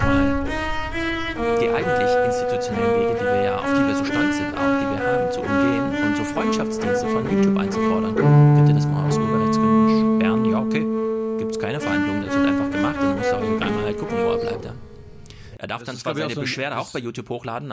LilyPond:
\new Staff \with { instrumentName = "double bass" } { \time 4/4 \tempo 4 = 132 cis'4 dis'4 e'4 ais4 | b2 ais4 b4 | cis'4 d'4 cis'4 b4 | cis'4 d'4 a4 b8 a8 |
g4 a4 d2 | a1~ | a2 d'4 cis'4 | d'8 cis'8 b8 a8 gis4 ais4 | }